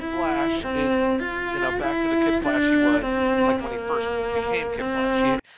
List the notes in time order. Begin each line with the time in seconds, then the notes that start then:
0.00 E4
0.63 C4
1.19 F4
1.81 E4
2.43 D4
3.01 C4
3.59 A#3
4.79 C4